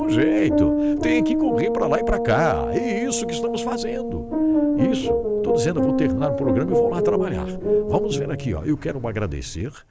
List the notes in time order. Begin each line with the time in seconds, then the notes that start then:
0.00 D#4
0.50 D4
1.00 D#4
1.47 A#3
4.31 D#4
4.54 D4
4.78 C4
5.04 A#3
5.23 G#3
5.46 A#3
5.76 C4
6.19 C#4
6.44 C4
6.71 A#3
6.95 G#3
7.14 F#3
7.64 G#3
8.10 C#3